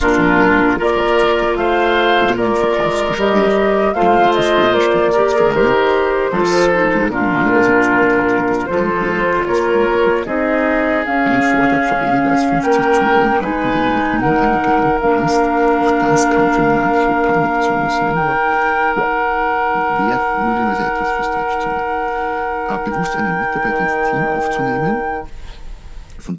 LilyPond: <<
  \new Staff \with { instrumentName = "flute" } { \time 4/4 \tempo 4 = 76 ais'4 d''4 f''4 d''4 | dis''4 f''8 dis''8 d''4 c''4~ | c''4 ais'2 c''4 | cis''4 dis''4 f''2 |
g''4 gis''4 fis''4 f''4~ | f''2. g''4 | fis''1~ | fis''4 g''2. | }
  \new Staff \with { instrumentName = "oboe" } { \time 4/4 f'4 ais'4 c''4 ais'4~ | ais'4 c''4. ais'4. | a'4 f'2 a'4 | ais'4 gis'2. |
ais'4 b'4 ais'2~ | ais'1~ | ais'1~ | ais'1 | }
  \new Staff \with { instrumentName = "clarinet" } { \time 4/4 d'4 f'2. | g'4 f'4. g'16 gis'16 g'4 | f'8 dis'8 d'2 f'4~ | f'4 dis'4 cis'2~ |
cis'4 dis'2 d'4~ | d'2. dis'4~ | dis'1~ | dis'1 | }
  \new Staff \with { instrumentName = "bassoon" } { \time 4/4 ais,4 ais4 a4 ais8 gis8 | g4 a4 ais4 dis4 | f4 ais,2 f4 | ais4 c'4 cis'2 |
ais4 gis4 dis4 ais4~ | ais2. dis'4~ | dis'1~ | dis'2 dis2 | }
>>